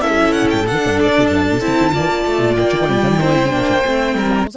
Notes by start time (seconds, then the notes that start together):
0.00 C#4 E4 A4 E5
0.32 F#5
0.50 G5
0.66 D4 F#5
1.00 D5
1.27 A5
1.60 C4 E4
1.91 A#3 F4 D5
2.25 A3
2.55 A#3 G5
2.88 G3
3.19 C4 E4 C5
3.49 A#3 D4
3.85 A3 C4
4.14 G3 A#4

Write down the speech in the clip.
reunión. Acuérdese, Camila, que ya el distrito dijo el 840 no es negociable. Pues vamos